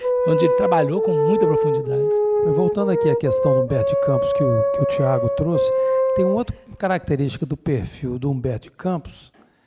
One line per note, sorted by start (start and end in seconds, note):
0.00 0.92 B4
0.92 1.84 A4
1.84 2.76 G#4
2.77 3.23 A#4
3.23 3.68 C5
3.68 5.51 C#5
5.51 6.43 C5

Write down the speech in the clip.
onde ele trabalhou com muita profundidade. Voltando aqui à questão do Humberto de Campos que o, que o Tiago trouxe, tem uma outra característica do perfil do Humberto de Campos